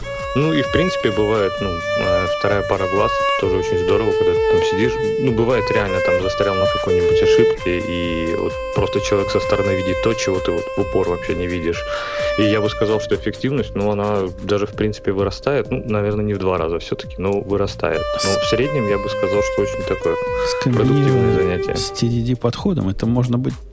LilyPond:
\new Staff \with { instrumentName = "violin" } { \time 4/4 \tempo 4 = 87 cis''2 d''2 | cis''4 a'2. | b'8 c''8 d''4 a'4 c''4~ | c''1~ |
c''4 d''2 c''4~ | c''1~ | c''2 d''4 c''4~ | c''4 b'4 g'2 | }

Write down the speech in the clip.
Ну и, в принципе, бывает, ну, э, вторая пара глаз, это тоже очень здорово, когда ты там сидишь. Ну, бывает реально там застрял на какой-нибудь ошибке, и вот просто человек со стороны видит то, чего ты вот в упор вообще не видишь. И я бы сказал, что эффективность, ну, она даже, в принципе, вырастает, ну, наверное, не в два раза все-таки, но вырастает. Но в среднем я бы сказал, что очень такое продуктивное занятие. С TDD-подходом это можно быть,